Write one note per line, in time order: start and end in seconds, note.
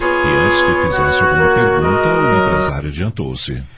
0.00 1.35 B3
0.00 0.91 F4
0.00 0.89 G#4
0.00 1.80 C#5
0.91 1.82 F#4
0.91 2.70 F#4
1.37 1.82 A#3
1.80 2.27 G#3
1.80 2.70 A#4
1.80 2.70 D#5
2.29 2.70 F#3